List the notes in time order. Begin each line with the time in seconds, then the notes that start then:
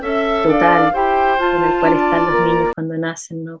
0.00 C#4 A4 E5
0.47 D4 D5 F5
0.93 E4 G4 C5 G5
1.38 F4 A5
1.81 D4 D5
2.27 A#3 A#5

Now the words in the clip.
total en el cual están los niños cuando nacen, ¿no?